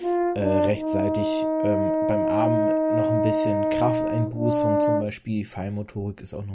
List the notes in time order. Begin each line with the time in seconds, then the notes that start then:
0.00 F4
0.39 D4
0.72 D#4
4.33 D4